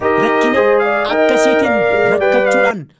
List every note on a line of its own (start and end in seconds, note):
0.00 0.54 D#4
0.00 0.55 G4
0.00 0.55 A#4
0.00 0.79 D#5
0.55 1.07 G#3
0.55 1.10 G#4
0.55 0.82 C5
0.79 1.11 D5
0.79 1.06 F5
1.07 1.62 D#4
1.07 2.19 A#4
1.07 1.64 D#5
1.07 1.63 G5
1.62 1.90 A#3
1.62 2.71 D5
1.62 2.17 F5
1.92 2.18 G#3
2.18 2.71 G3
2.18 2.71 B4
2.18 2.45 G5
2.45 2.71 F5